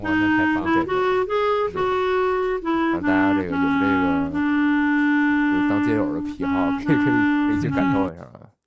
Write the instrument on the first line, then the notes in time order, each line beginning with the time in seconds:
clarinet
0.02 D#4
0.62 E4
0.85 F#4
1.26 G#4
1.73 F#4
2.61 E4
2.99 D4
3.48 C#4
4.30 D4
6.38 C#4
6.82 D4
7.66 C#4